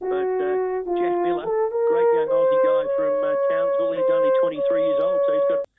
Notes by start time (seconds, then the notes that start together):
0.01 F#4
0.85 F4
1.43 A4
1.71 A#4
2.27 C5
2.83 C#5
3.95 C5
4.55 C#5